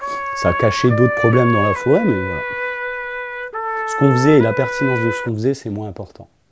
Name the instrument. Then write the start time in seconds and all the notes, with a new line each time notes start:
trumpet
0.00 C#5
0.89 D5
1.32 C#5
1.75 B4
3.53 A4
4.39 B4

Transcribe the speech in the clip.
Ça a caché d'autres problèmes dans la forêt, mais voilà. Ce qu'on faisait et la pertinence de ce qu'on faisait, c'est moins important.